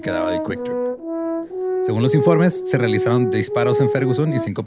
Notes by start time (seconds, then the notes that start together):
0.00 D#4
0.48 B3
0.98 E4
1.49 F#4
1.97 G#4
2.50 F#4
3.47 G#4
3.96 F#4
4.24 E4